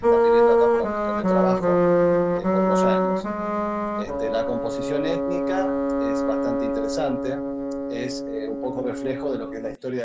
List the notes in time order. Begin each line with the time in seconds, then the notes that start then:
0.02 A#3
0.83 G#3
1.22 F#3
1.60 F3
2.43 F#3
3.23 G#3
4.07 C#3